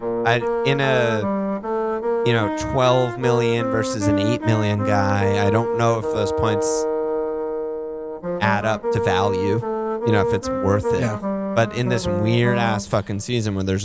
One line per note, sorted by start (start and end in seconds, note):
0.00 0.37 A#2
0.39 0.79 A#3
0.81 1.20 A3
1.20 1.60 G3
1.61 2.01 A3
2.01 2.40 A#3
2.40 2.80 D#4
2.80 3.20 F4
3.20 3.57 A#3
3.57 3.97 C4
3.99 4.39 D4
4.40 4.77 D#4
4.77 5.17 C4
5.19 5.99 A#3
6.00 8.20 D#3
8.21 8.41 F3
8.41 8.59 G3
8.59 8.79 G#3
8.81 9.59 A#3
9.59 9.99 A3
9.99 10.39 A#3
10.42 10.82 C4
10.82 11.01 A#3
11.01 11.20 G#3
11.20 11.60 G3
11.60 11.80 G#3
11.84 12.01 F#3
12.01 12.41 F3
12.41 12.81 G3